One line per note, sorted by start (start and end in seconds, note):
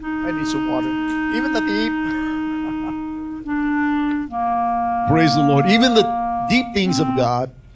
0.00 3.43 D#4
3.43 4.28 D4
4.28 6.83 A#3
6.83 7.25 C4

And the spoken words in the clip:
I need some water. Even the deep. Praise the Lord. Even the deep things of God.